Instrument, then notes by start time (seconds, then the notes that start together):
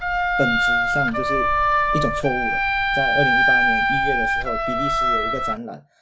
oboe
0.00 F5
1.13 D5
2.23 G5
4.44 E5